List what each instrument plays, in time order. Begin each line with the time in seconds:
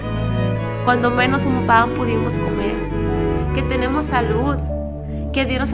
0.00 cello G#3, viola B3, violin B4 D#5
0.26 cello F#3
0.57 cello E3, viola G#4, violin C#5
1.12 cello F#3, viola F#4, violin A#4
1.50 viola E4
1.71 cello B2, viola D#4, violin F#4 B4
2.29 cello E3, viola E4, violin G#4
2.61 cello D#3
2.89 cello E3, viola B3, violin E4 G#4
3.46 cello D#3, violin F#4 B4
4.05 cello E3, violin E4 G#4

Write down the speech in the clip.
cuando menos un pan pudimos comer, que tenemos salud, que Dios nos